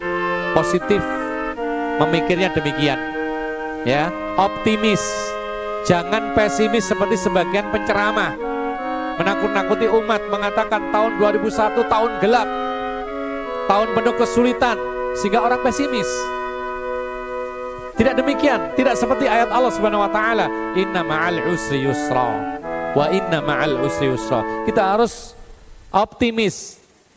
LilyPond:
<<
  \new Staff \with { instrumentName = "flute" } { \time 4/4 \tempo 4 = 77 c''8 d''8 dis''4 f''4 g''4~ | g''4 dis''2~ dis''8. f''16~ | f''8. ais''4 gis''4 fis''4 e''16~ | e''8. dis''4 cis''4 fis''4~ fis''16~ |
fis''8. e''2 dis''4~ dis''16~ | dis''2. e''4 | dis''4 e''4 cis''2 | fis''4 e''4 d''4 cis''4 | }
  \new Staff \with { instrumentName = "oboe" } { \time 4/4 a'4 g'8 a'8 ais'2~ | ais'4 c''2~ c''8. cis''16~ | cis''4.~ cis''16 c''4 cis''4~ cis''16~ | cis''4~ cis''16 c''8 gis'4 c''8 cis''8 dis''16~ |
dis''8. cis''2 b'4~ b'16~ | b'2. g'8 a'8 | b'2 a'2~ | a'4 gis'8 a'8 b'8 gis'8 a'4 | }
  \new Staff \with { instrumentName = "clarinet" } { \time 4/4 f'4 dis'4 d'4 dis'4~ | dis'2 gis'2~ | gis'8. fis'8 f'8 dis'4 cis'8 dis'8 e'16~ | e'16 fis'8 gis'4 e'4 a'4 gis'16~ |
gis'4.~ gis'16 fis'2~ fis'16~ | fis'2. e'4 | fis'4 e'2. | d'8 cis'8 b4 e'2 | }
  \new Staff \with { instrumentName = "bassoon" } { \time 4/4 f4 c'4 ais4 dis'4 | dis4 gis2~ gis8. cis'16~ | cis'8. fis4 gis4 ais8 c'8 cis'16~ | cis'8. gis4 cis'2 c'16~ |
c'8. cis'8 b8 ais4 b4~ b16~ | b2. c'4 | b8 a8 gis4 a4 a,4 | d4 e8 fis8 gis8 e8 a4 | }
>>